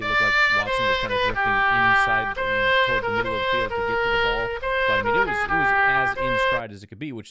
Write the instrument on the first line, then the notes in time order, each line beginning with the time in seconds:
oboe
0.00 D5
0.66 C5
1.09 B4
1.34 G4
2.36 C5
3.02 A#4
3.24 C5
3.70 A#4
4.62 C5
5.04 A#4
5.26 G#4
5.48 G4
6.16 C5